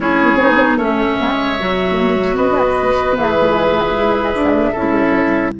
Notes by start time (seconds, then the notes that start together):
0.00 C#4 E4 G#4 C#5
0.38 B3 D#4
0.76 A3 C#4 C#5 E5
1.21 G#3
1.59 F#3 F#4
2.36 B3 B4 D#5
3.16 E3 G#4 E5
3.96 E4
4.35 D4
4.72 C#4 E4 A4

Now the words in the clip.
ಉದರದಲ್ಲಿರುವಂಥ ಒಂದು ಜೀವ ಸೃಷ್ಟಿಯಾಗುವಾಗ ಏನೆಲ್ಲ ಸವಲತ್ತುಗಳು ಬೇಕು